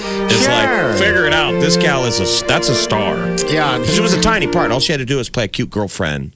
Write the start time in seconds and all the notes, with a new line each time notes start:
0.00 G3 G4 A#4 D#5
0.48 A3 F4 C5
0.97 A#3 D5
1.20 A#4
1.46 F3 A4 C5
1.93 A#2 A#4 D5
2.43 A#3 F4
2.66 A3
2.88 G3 G4
3.15 F3
3.37 D#3 C5
3.86 F3 A3 F4
4.11 D#4
4.37 A#2 F3 D4 A#4